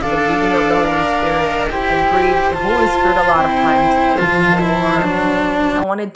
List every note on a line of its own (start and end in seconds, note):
0.00 1.69 D4
0.00 0.84 A4
0.00 1.68 D5
0.00 1.67 F5
0.84 1.67 A#4
1.69 2.52 E4
1.69 2.52 G4
1.69 5.84 C5
1.69 2.52 G5
2.52 3.33 F4
2.52 3.36 F4
2.52 3.35 A5
3.33 4.16 C4
3.33 4.17 E4
3.33 4.18 G5
4.17 5.02 F3
4.17 4.59 F4
4.17 5.84 A5
4.60 5.01 E4
5.02 5.84 F#3
5.02 5.84 D4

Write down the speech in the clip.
to the leading of the Holy Spirit. I've grieved the Holy Spirit a lot of times and more. I wanted